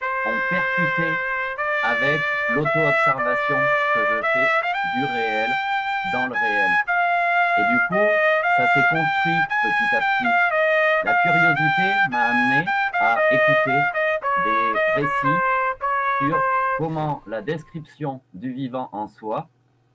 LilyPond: \new Staff \with { instrumentName = "trumpet" } { \time 4/4 \tempo 4 = 114 c''2. d''4~ | d''4 e''4 d''2 | e''8. f''16 g''2. | gis''4 f''2 dis''4 |
f''4 g''4 gis''4 g''8 f''8 | dis''4 f''4 g''4 gis''4 | g''8 f''8 dis''4 f''8 dis''8 cis''4 | dis''8 cis''8 c''4 cis''4 c''4 | }